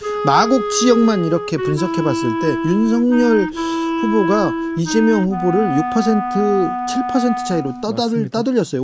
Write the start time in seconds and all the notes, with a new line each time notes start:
0.01 G#4
1.54 F#4
1.75 E4
3.07 D#4
3.53 E4
4.82 D#4
5.28 B3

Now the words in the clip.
마곡 지역만 이렇게 분석해 봤을 때 윤석열 후보가 이재명 후보를 6% 7% 차이로 떠들, 따돌렸어요.